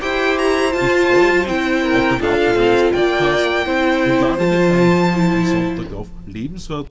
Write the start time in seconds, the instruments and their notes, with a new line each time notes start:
0.00 cello E4, viola G4, violin C5 G5
0.38 violin A#5
0.71 viola F4, cello F4, violin A5
1.45 cello C4, viola E4, violin G5
1.83 violin A#4
2.19 cello D4, viola F4, violin A4 F5
2.55 cello C4
2.92 cello A#3, violin D5 G5
3.65 cello C4, viola E4, violin C5
4.37 cello F3, viola F4, violin A5
5.14 viola E4